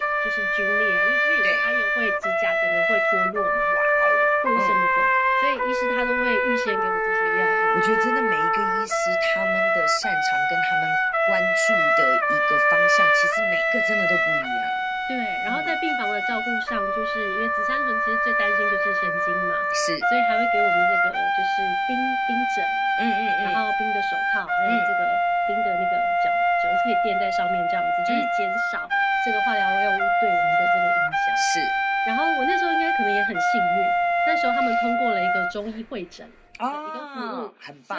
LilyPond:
\new Staff \with { instrumentName = "trumpet" } { \time 4/4 \tempo 4 = 54 d''2 e''4 d''4 | c''4 b'4 a'2 | e''4 fis''4 e''4 d''4 | e''4 fis''2 d''4~ |
d''2 f''4 g''4~ | g''2 f''2~ | f''2 g''4 f''4 | g''2 f''2 | }